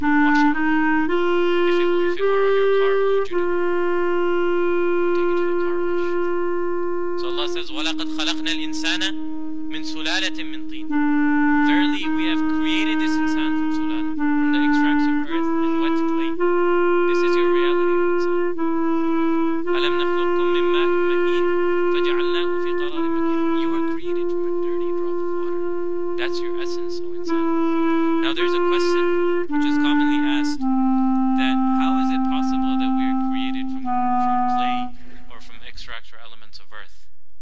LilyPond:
\new Staff \with { instrumentName = "clarinet" } { \time 4/4 \tempo 4 = 55 d'8 dis'8 f'4 g'4 f'4~ | f'2. dis'4~ | dis'2 d'4 dis'4~ | dis'4 d'4 e'4 f'4~ |
f'4 e'4 f'2~ | f'4 e'4 f'2~ | f'4 e'4 f'4 d'4 | c'2. b4 | }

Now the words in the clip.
wash it off. If it were, if it were on your car, what would you do? You would take it to the car wash. So Allah says, وَلَقَدْ خَلَقْنَا الْإِنسَانَ مِنْ سُلَالَةٍ مِنْ طِينٍ Verily, we have created this insan from sulala, from the extracts of earth and wet clay. This is your reality, O insan. أَلَمْ نَخْلُقكُم مِّن مَّاءٍ مَّهِينٍ فَجَعَلْنَاهُ فِي قَرَارٍ مَكِينٍ You were created from a dirty drop of water. That's your essence, O insan. Now there's a question which is commonly asked that how is it possible that we are created from, from clay or from extracts or elements of earth?